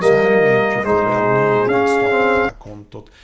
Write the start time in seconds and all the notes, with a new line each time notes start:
0.00 G3 A#3 A#4 D#5
0.84 G#3 D#4 G#4 C5
1.66 C#4 F5
2.10 C4